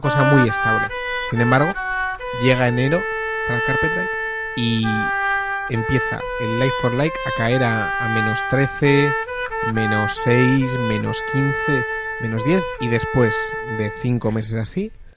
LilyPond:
\new Staff \with { instrumentName = "oboe" } { \time 4/4 \tempo 4 = 136 d'4 g'4 b'4 a'8 g'8 | fis'4 b'4 a'2~ | a'2. g'4~ | g'4 a'4 b'2 |
c''4 g'2. | a'4 b'8 a'8 g'4 a'4 | b'4 a'2. | b'4 a'2. | }